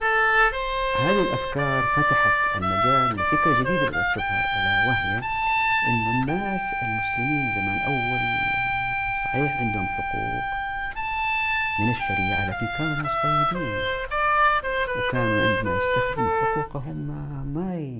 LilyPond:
\new Staff \with { instrumentName = "oboe" } { \time 4/4 \tempo 4 = 115 a'4 c''2 d''4~ | d''4 e''4 d''4 c''8 f''8 | g''2 a''2 | g''1~ |
g''1~ | g''4 a''2 g''4 | f''4 e''4 c''4 d''4 | c''8 b'8 c''4 b'4 a'4 | }